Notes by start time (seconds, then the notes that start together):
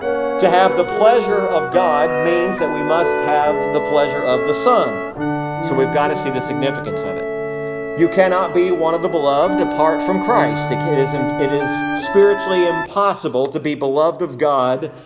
0.00 A#3 C#4 C#5 F#5
0.43 B4
0.85 G#3 F#4 A#4
1.29 F#3
1.71 B3 B4 D#5
2.57 D4 F#4 B4
2.98 A3
3.42 G#3 B4 E5
4.28 A3 C#4 A4
5.16 D3 D4 F#5
5.57 E3
6.02 F#3
6.44 D3
6.85 A3 C#4 E5
9.42 D4 F#5
10.29 D3
11.16 D4
11.59 G5
12.00 C#4 E4 A5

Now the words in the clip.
To have the pleasure of God means that we must have the pleasure of the Son. So we've got to see the significance of it. You cannot be one of the beloved apart from Christ. It is, it is spiritually impossible to be beloved of God